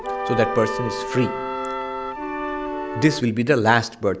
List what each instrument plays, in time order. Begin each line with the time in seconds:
0.00 bassoon B3, clarinet G4, oboe D5, flute G5
0.54 flute A5
1.08 bassoon C4, oboe E5
2.15 bassoon D4, clarinet F#4, oboe D5
2.70 oboe A4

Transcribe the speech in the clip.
So that person is free. This will be the last birth.